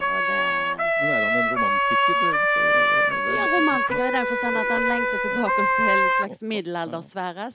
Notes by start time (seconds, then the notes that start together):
0.00 C#5
0.78 E5
1.55 C#5
2.32 D5
3.10 C#5
3.90 B4
5.46 C5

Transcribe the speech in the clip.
Og det Men er han en romantiker, egentlig? Er- Ja, romantiker i den forstand at han lengter tilbake til en slags middelaldersfære.